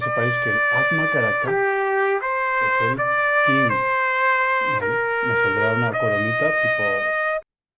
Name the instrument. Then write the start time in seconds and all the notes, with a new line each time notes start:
trumpet
0.00 D5
1.46 G4
2.21 C5
2.98 D5
3.69 C5
4.81 A#4
5.92 D#5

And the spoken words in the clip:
sepáis que el Atma Karaka es el King. ¿Vale? Me saldrá una coronita tipo